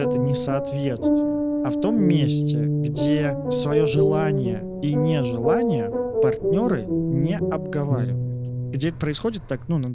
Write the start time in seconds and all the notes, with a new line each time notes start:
0.00 B3
0.47 C#4
1.01 D4
1.96 D3
2.97 D4
3.21 C#4
3.45 B3
3.68 A3
3.95 G3
4.43 F#3
4.92 B3
5.42 A#3
5.92 B3
6.13 A3
6.42 G3
6.63 F#3
6.87 E3
7.39 F#3
7.89 B2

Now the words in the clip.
это несоответствие, а в том месте, где свое желание и нежелание партнеры не обговаривают. Где это происходит так, ну, на